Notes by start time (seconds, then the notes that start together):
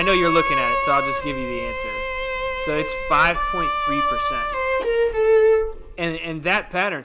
0.00 C#5
1.20 C5
3.33 D5
4.53 C5
4.84 A#4
5.13 A4